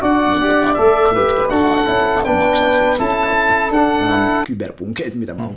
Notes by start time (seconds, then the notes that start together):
0.00 D4 F#4 D5 F#5
0.40 G4
0.73 A3 A4 E5
1.14 G4 B4
1.49 D4 F#4 A4 F#5
1.85 C#4 E4
2.24 B3 D4 B4 G5
2.98 C#4 E4 A4 A5
3.70 D4 F#5
4.08 E4